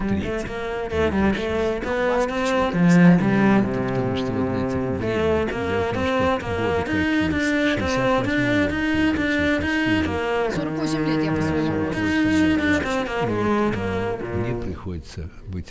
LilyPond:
\new Staff \with { instrumentName = "cello" } { \time 4/4 \tempo 4 = 131 g8 a8 ais4 a8 g8 a4 | b4 c'4 f4 g4 | c2. a4 | ais4 c'4 ais4 dis'4 |
d'4 c'4 d'4 dis'4 | d'4 dis'4 ais4 dis4~ | dis2 dis'4. d'8 | c'8 ais8 gis4 ais4 ais,4 | }